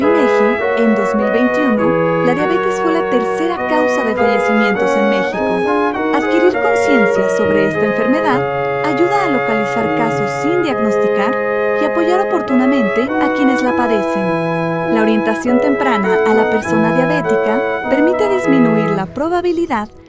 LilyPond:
<<
  \new Staff \with { instrumentName = "trumpet" } { \time 4/4 \tempo 4 = 101 e''2 dis''4 cis''4~ | cis''2 dis''4 f''4 | fis''4 gis''4 fis''4 f''4 | dis''2 f''2~ |
f''2 dis''2~ | dis''4 e''4 fis''4 gis''4~ | gis''2 e''4 fis''4 | gis''4 fis''4. e''4. | }
  \new Staff \with { instrumentName = "horn" } { \time 4/4 b'4 cis''4. b'4. | ais'2 b'2 | cis''4 gis'4 ais'8 c''8 cis''4~ | cis''4 c''4 cis''2~ |
cis''2 c''2~ | c''4 cis''4 b'2~ | b'2 gis'4 a'4 | b'4 cis''4 b'2 | }
  \new Staff \with { instrumentName = "trombone" } { \time 4/4 gis'4 fis'2 gis'4 | fis'2. gis'4 | cis'4 dis'8 f'8 fis'8 gis'8 ais'4~ | ais'4 gis'2.~ |
gis'1~ | gis'2 fis'4 e'4~ | e'2 b8 e'4 dis'8 | e'2 dis'4 gis'4 | }
  \new Staff \with { instrumentName = "tuba" } { \time 4/4 gis4 ais4 b4 e4 | fis2 b4 ais8 gis8 | ais4 c'8 d'8 dis'4 ais8 gis8 | fis8 dis8 gis4 cis2~ |
cis8 dis8 cis4 gis2~ | gis4 cis'4 dis'4 e'4 | e4 e'4 cis'4 a8 b8 | e4 a4 b4 e4 | }
>>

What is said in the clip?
INEGI, en 2021, la diabetes fue la tercera causa de fallecimientos en México. Adquirir conciencia sobre esta enfermedad ayuda a localizar casos sin diagnosticar y apoyar oportunamente a quienes la padecen. La orientación temprana a la persona diabética permite disminuir la probabilidad